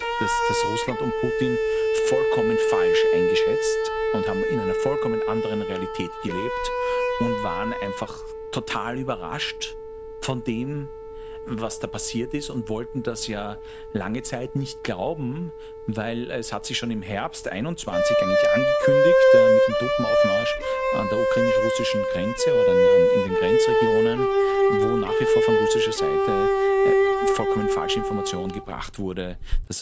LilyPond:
\new Staff \with { instrumentName = "violin" } { \time 4/4 \tempo 4 = 67 ais'4 a'2.~ | a'2. b'4~ | b'4 a'2.~ | a'1~ |
a'1 | d''4 c''4 d''4 c''4~ | c''4 b'4 a'4 g'4 | a'4 g'2. | }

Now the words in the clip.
das, das Russland und Putin vollkommen falsch eingeschätzt und haben in einer vollkommen anderen Realität gelebt und waren einfach total überrascht von dem, was da passiert ist und wollten das ja lange Zeit nicht glauben, weil es hat sich schon im Herbst 21 eigentlich angekündigt äh, mit dem Truppenaufmarsch an der ukrainisch-russischen Grenze oder in den Grenzregionen, wo nach wie vor von russischer Seite äh, vollkommen falsche Information gebracht wurde, dass